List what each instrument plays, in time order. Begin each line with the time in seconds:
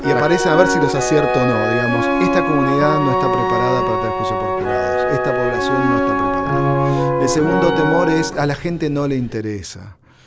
0.00 double bass D#4, saxophone F#4 A#4, oboe F#5
0.47 double bass C#4
0.93 double bass B3, saxophone D#5, oboe G#5
1.85 double bass C#4, saxophone F4 C#5
2.78 double bass F#3, saxophone F#4, oboe A#5
4.63 double bass B3, saxophone D#5, oboe G#5
5.54 double bass C#4, saxophone C#5
6.45 double bass C#3, saxophone F4
6.93 saxophone B4
7.40 double bass F#3, saxophone C#4 A#4, oboe F#5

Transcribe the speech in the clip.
y aparecen a ver si los acierto o no. Digamos, esta comunidad no está preparada para tener juicio por jurados. Esta población no está preparada. El segundo temor es a la gente no le interesa.